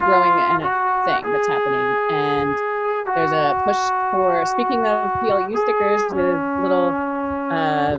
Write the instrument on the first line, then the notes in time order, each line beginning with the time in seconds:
trombone
0.00 F4
0.61 F#4
1.23 G#4
3.06 F#4
5.54 G#4
6.11 C#4